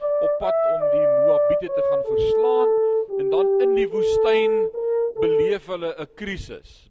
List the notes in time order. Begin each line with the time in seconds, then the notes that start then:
0.00 D5
0.41 E5
0.81 D5
1.66 C#5
2.04 A4
3.08 G4
3.89 A4
4.73 A#4
5.16 A4